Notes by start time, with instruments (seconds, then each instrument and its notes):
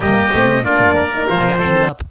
0.00 double bass G3, horn A#3, oboe G4, trumpet D#5
0.32 double bass A3, horn C4
0.63 double bass A#3, horn D4, oboe F4, trumpet D5
0.94 oboe A#4
1.14 horn D#4
1.28 double bass F3, horn F4, trumpet C5
1.58 horn C4, oboe A4